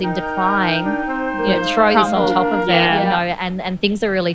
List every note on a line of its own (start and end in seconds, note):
0.00 2.12 D#4
0.00 0.81 D#4
0.00 1.07 A#4
0.00 1.60 G5
0.81 1.06 D4
1.06 1.32 C4
1.06 2.13 C5
1.37 1.63 A#3
1.60 2.16 G#3
1.60 2.66 F5
2.13 2.66 A#3
2.13 2.67 D4
2.13 3.19 A#4
2.66 3.20 D#3
2.66 3.21 A#3
2.66 3.23 G5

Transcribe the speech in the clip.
in decline know, throw crumble. this on top of yeah. it, you know, and, and things are really